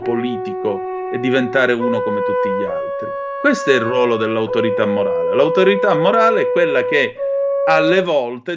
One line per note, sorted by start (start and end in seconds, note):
0.00 1.78 F#4
1.78 2.67 B4
2.67 4.46 C#5
4.47 7.15 B4
7.16 8.05 C#5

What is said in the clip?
politico e diventare uno come tutti gli altri? Questo è il ruolo dell'autorità morale. L'autorità morale è quella che alle volte